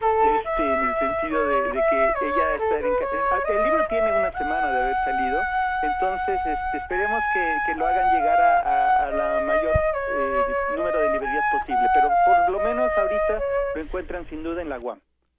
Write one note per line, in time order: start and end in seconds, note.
0.01 0.44 A4
0.44 1.30 E5
1.30 1.73 C#5
1.75 2.14 E5
2.14 2.57 C#5
2.58 2.80 A4
2.80 3.01 B4
3.01 3.44 C#5
3.44 3.87 D#5
3.88 4.31 E5
4.33 6.89 F#5
6.89 7.75 G#5
7.77 8.19 F#5
8.19 8.62 F5
8.63 9.06 F#5
9.08 9.93 D#5
9.93 10.77 C#5
10.77 11.20 D#5
11.21 11.64 G#5
11.68 12.08 F#5
12.08 12.51 F5
12.54 13.37 D#5
13.37 13.80 C#5